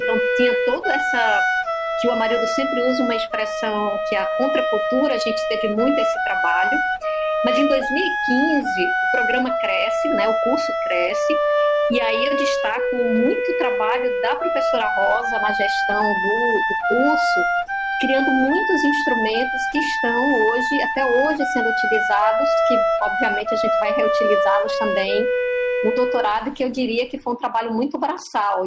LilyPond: \new Staff \with { instrumentName = "clarinet" } { \time 4/4 \tempo 4 = 73 b'4 fis''4 e''2 | dis''2. e''8 fis''8~ | fis''8 dis''4 gis''4 fis''4 e''8~ | e''4. d''4 cis''4 b'8~ |
b'4. e''8 fis''8 g''4 a''8~ | a''8 f''4 g''4 a''4 g''8 | a''4. gis''8 fis''4 e''4 | fis''8 e''8 d''4 cis''8 b'4. | }